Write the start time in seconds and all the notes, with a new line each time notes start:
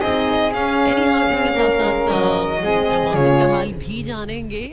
0.00 C4 D#4 G#4 D#5
0.52 C#4 F5
1.31 C4
1.53 A#3 A#4
1.83 G#3
2.10 F#3 D#5
2.62 G#3 C4 G#4
3.13 C#3 F4 C#5